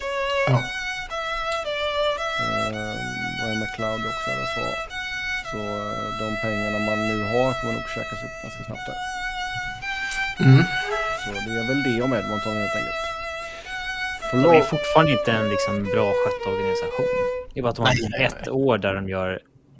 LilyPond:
\new Staff \with { instrumentName = "violin" } { \time 4/4 \tempo 4 = 110 cis''4 fis''4 e''4 d''4 | e''4 fis''2 e''4~ | e''4 fis''4 e''2~ | e''1 |
fis''2 g''4 fis''4 | e''8 fis''16 g''16 fis''4 e''2~ | e''4 fis''4 e''4 d''4 | cis''4 b'4 ais'4 b'4 | }